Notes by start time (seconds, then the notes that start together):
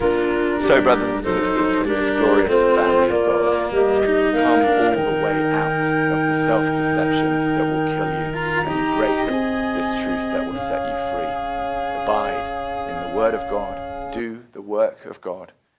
0.00 A#3 D4 F4 A#4
0.61 G3 G4
1.23 F#3 D#4 A4 C5
1.83 G3 D4 G4 A#4
2.46 A3 C4 F4 C5
3.08 A#3 D5
3.71 G3 G4 D#5
4.05 D#4
4.32 A#3 A#4 F5
4.62 D4
4.93 D#3 D#4 G5
8.33 F4 A#5
8.65 D#4 G4 D#5
9.27 C4 G#4 G#5
10.49 C#4 C#5 F5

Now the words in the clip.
So, brothers and sisters, in this glorious family of God, come all the way out of the self deception that will kill you and embrace this truth that will set you free. Abide in the Word of God, do the work of God,